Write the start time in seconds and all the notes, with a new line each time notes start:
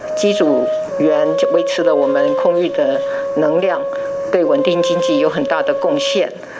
0.00 D#5
0.89 C#5
1.75 C5
2.66 C#5
4.42 C5
5.35 C#5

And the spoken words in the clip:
机组员维持了我们空域的能量，对稳定经济有很大的贡献。